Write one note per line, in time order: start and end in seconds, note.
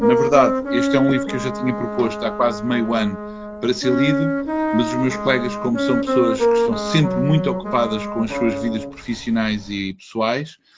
0.00 0.30 A#3
0.30 0.62 C4
0.63 1.26 C#4
1.26 3.81 G#3
3.81 4.44 C#4
4.45 5.07 D#4
5.07 5.72 G#3
5.72 6.04 C#4
6.05 6.37 C4
6.38 6.69 A#3
6.69 7.01 G#3
7.01 7.62 F#3
7.62 8.26 G#3
8.28 8.92 C#3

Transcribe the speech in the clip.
Na verdade, este é um livro que eu já tinha proposto há quase meio ano para ser lido, mas os meus colegas, como são pessoas que estão sempre muito ocupadas com as suas vidas profissionais e pessoais,